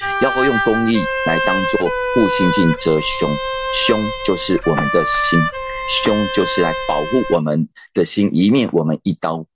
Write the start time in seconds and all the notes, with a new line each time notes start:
0.00 G4
0.93 C5
1.85 B4
2.77 C5
4.62 D5
5.52 C5